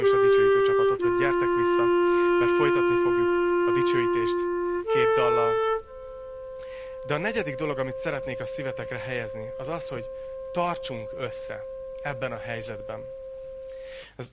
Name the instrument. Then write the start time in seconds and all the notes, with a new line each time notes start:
clarinet
0.00 G4
0.99 F4
4.84 A4
5.80 C5